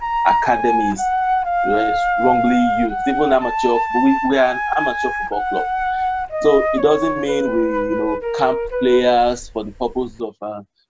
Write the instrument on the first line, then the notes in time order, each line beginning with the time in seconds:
flute
0.00 A#5
0.45 G#5
0.96 F#5
1.44 F5
2.88 F#5
3.40 A5
4.32 G#5
5.30 F#5
6.29 D#5
6.77 C#5
7.26 B4
8.20 A#4
8.70 B4